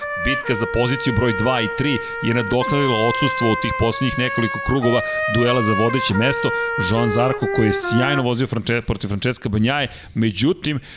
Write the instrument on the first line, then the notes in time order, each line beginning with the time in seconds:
trumpet
0.00 D5
0.44 A#4
2.60 C5
3.91 C#5
4.81 D#5
5.46 C#5
5.88 C5
6.13 A#4
6.96 G#4
7.41 G4
7.82 F4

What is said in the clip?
Bitka za poziciju broj 2 i 3 je nadoknadila odsustvo u tih poslednjih nekoliko krugova duela za vodeće mesto. Joan Zarko koji je sjajno vozio Franče, protiv Francesca Banjaje, međutim,